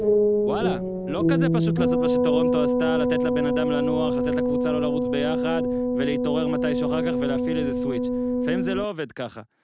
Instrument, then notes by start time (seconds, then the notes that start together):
tuba
0.00 G#3
0.61 F#3
1.17 E3
1.76 B3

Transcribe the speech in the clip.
וואלה, לא כזה פשוט לעשות מה שטורונטו עשתה, לתת לבן אדם לנוח, לתת לקבוצה לא לרוץ ביחד, ולהתעורר מתישהו אחר כך ולהפעיל איזה סוויץ'. לפעמים זה לא עובד ככה.